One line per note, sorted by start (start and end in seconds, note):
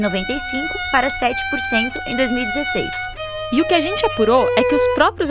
0.00 1.25 F#5
1.29 1.90 G5
1.90 3.15 F#5
3.16 4.37 D#5
4.37 4.99 B4